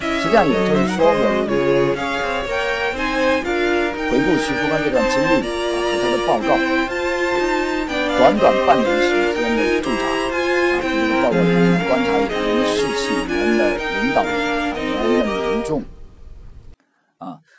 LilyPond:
<<
  \new Staff \with { instrumentName = "violin" } { \time 4/4 \tempo 4 = 122 e''4 dis''8 e''16 fis''16 dis''4 cis''4 | f''4 g''4 gis''4 f''4 | g''2 a''4 ais''4~ | ais''4 g''4 a''2 |
g''8 f''8 dis''4 f''4 g''8 gis''8 | ais''4 gis''4 g''4 f''4~ | f''4 dis''4 ais''4 gis''4 | g''4 f''4 dis''2 | }
  \new Staff \with { instrumentName = "violin" } { \time 4/4 dis''8 cis''4 c''16 ais'16 c''4 gis'4 | cis''2 c''4 ais'4~ | ais'2 c''4 d''4~ | d''4 c''2. |
d''4 c''4. ais'4. | c''2~ c''8 ais'8 gis'4 | ais'4 gis'2 ais'4~ | ais'2~ ais'8 a'8 ais'4 | }
  \new Staff \with { instrumentName = "viola" } { \time 4/4 e'8 gis'8 a'8 dis'8 gis'8 fis'8 f'4 | gis'4 ais'4 dis'4 f'4 | dis'2. f'4~ | f'4 e'4 f'2 |
d'4 g'4 f'4 dis'8 f'8 | g'4 f'4 e'4 c'4 | cis'4 dis'4 cis'8 dis'8 f'4 | dis'4 d'4 dis'8 f'8 g'4 | }
  \new Staff \with { instrumentName = "cello" } { \time 4/4 cis'4 fis4 gis4 cis4 | cis'8 c'8 ais4 c'4 d'4 | dis'4 d'4 c'4 ais4~ | ais4 c'4 f'4 dis'4 |
b4 c'4 d'4 dis'4 | e'4 f'4 c'4 f4 | ais4 c'4 cis'4 d'4 | dis'4 ais4 c'4 ais4 | }
>>